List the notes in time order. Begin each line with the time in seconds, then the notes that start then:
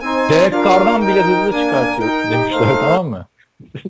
0.00 C4 D#4 C5 G#5
0.48 D4 F4 A#4 F5
0.99 D#4 G5
1.50 A#3 D4 G#5
1.98 D#4 G5
2.25 G4
2.49 A3 C5 F5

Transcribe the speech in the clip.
Derek Carr'dan bile hızlı çıkartıyor demişler tamam mı?